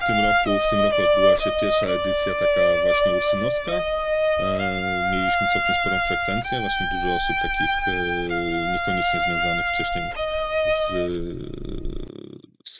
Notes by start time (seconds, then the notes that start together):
0.00 F5
0.45 D#5
0.91 D5
1.39 D#5
1.86 D5
3.68 D#5
4.59 F5
6.44 G5
8.29 F5
10.15 D#5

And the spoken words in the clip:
tym roku, w tym roku odbyła się pierwsza edycja taka właśnie ursynowska. E, mieliśmy całkiem sporą frekwencję, właśnie dużo osób takich e, niekoniecznie związanych wcześniej z, z